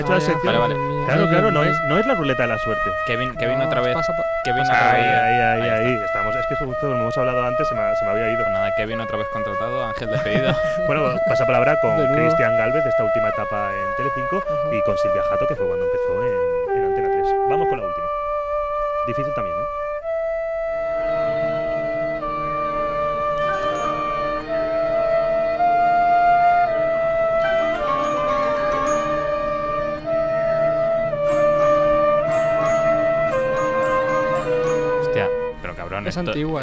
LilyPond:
\new Staff \with { instrumentName = "flute" } { \time 4/4 \tempo 4 = 54 b'4 e''4 dis''4 e''4 | fis''4 e''4 dis''4 e''4 | cis''4 dis''4 e''2 | cis''4 d''4 b'4 g'4 |
d''2 e''2 | d''2 e''4 f''4 | e''4 d''2 e''4 | d''4 e''4 c''4 b'4 | }